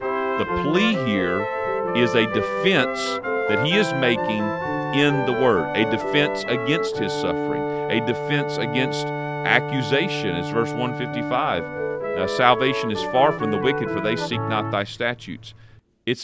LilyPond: <<
  \new Staff \with { instrumentName = "trumpet" } { \time 4/4 \tempo 4 = 130 c''4. d''8 e''2 | d''2 e''4 f''4 | g''4 a''2 g''4 | fis''4 e''2 fis''4~ |
fis''1~ | fis''1~ | fis''2 e''8 d''8 cis''4 | d''4 cis''8 b'4. a'4 | }
  \new Staff \with { instrumentName = "horn" } { \time 4/4 g'4 a'8 b'8 c''2~ | c''4 b'4 c''8 b'8 c''4~ | c''2. b'8 cis''8 | d''8 cis''8 b'4 a'2~ |
a'1~ | a'1~ | a'4 b'2 a'4~ | a'8 gis'8 a'4. gis'8 e'4 | }
  \new Staff \with { instrumentName = "trombone" } { \time 4/4 e'4 f'4 g'4 a'4~ | a'4 g'2 c'8 d'8 | e'4 d'8 e'8 fis'4 d'8 e'8 | d'2 cis'4 d'4~ |
d'1~ | d'1~ | d'2 e'2 | d'8 e'8 fis'4 e'8. d'16 cis'4 | }
  \new Staff \with { instrumentName = "tuba" } { \time 4/4 c'4 f4 c'8 ais8 a8 g8 | f4 g4 c'4 a4 | e4 f8 e8 d4 g8 a8 | b8 a8 g4 a4 d4~ |
d1~ | d1 | d'8 cis'8 b8 a8 gis4 a8 cis'8 | fis8 e8 d4 e4 a,4 | }
>>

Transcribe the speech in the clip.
The plea here is a defense that he is making in the word, a defense against his suffering, a defense against accusation, as verse 155. Uh, salvation is far from the wicked, for they seek not thy statutes. It's